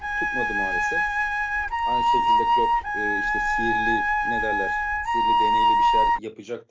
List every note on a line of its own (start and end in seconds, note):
0.00 1.68 G#5
1.69 2.82 A#5
2.83 5.05 G#5
5.05 6.17 A#5